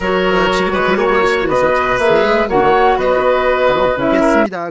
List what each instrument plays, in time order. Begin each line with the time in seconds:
0.00 bassoon F#3, clarinet F#4, oboe A#4, flute C#5
0.72 bassoon G#3, oboe B4
0.97 bassoon A#3, oboe C#5
1.47 bassoon B3, oboe B4, flute D#5
1.98 bassoon A#3, clarinet G#4, flute E5
2.25 bassoon G#3
2.47 bassoon A#3, clarinet F#4, oboe C#5, flute F#5
2.95 bassoon B3, oboe B4, flute D#5
3.96 bassoon C#4, clarinet E4, flute E5
4.20 oboe A#4